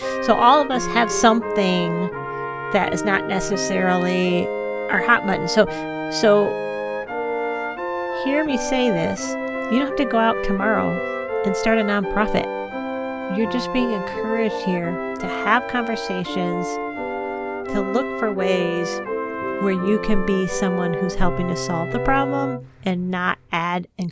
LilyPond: <<
  \new Staff \with { instrumentName = "trumpet" } { \time 4/4 \tempo 4 = 85 dis''4 cis''4 c''4 ais'4~ | ais'4 dis''4 f''2 | g''4 gis''4 f''4 a''4 | g''4 e''4 d''4 e''4 |
f''4 g''2 a''4~ | a''4 e''8 f''8 g''4 f''4~ | f''4 e''4 d''4 c''4 | d''2 e''2 | }
  \new Staff \with { instrumentName = "horn" } { \time 4/4 c''8 ais'8 gis'2. | g'2 c''4 ais'4~ | ais'4 c''4 ais'4 c''4 | d''4 c''4. b'8 c''4~ |
c''4 b'4 c''2~ | c''4 g'8 a'8 ais'4 a'4 | g'2~ g'8 f'8 e'4 | a'4 g'2. | }
  \new Staff \with { instrumentName = "trombone" } { \time 4/4 g'4 f'4 dis'4 f'4 | dis'2. d'4 | dis'2 d'4 f'8 e'8 | d'4 e'8 f'8 g'2 |
a'4 d'4 e'4 f'4 | c'8 d'8 e'2 f'4 | d'4 c'4 b4 c'4~ | c'4 b4 c'4 b4 | }
  \new Staff \with { instrumentName = "tuba" } { \time 4/4 c'4 f8 g8 gis4 cis4 | dis4 c'4 gis4 ais4 | dis4 gis4 ais4 f'4 | b4 c'4 g4 c'8 b8 |
a4 g4 c'4 f8 g8 | a8 ais8 c'4 cis'4 d'4 | b4 c'4 g4 a8 g8 | f4 g4 c2 | }
>>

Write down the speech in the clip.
So all of us have something that is not necessarily our hot button. So so hear me say this. You don't have to go out tomorrow and start a nonprofit. You're just being encouraged here to have conversations, to look for ways where you can be someone who's helping to solve the problem and not add and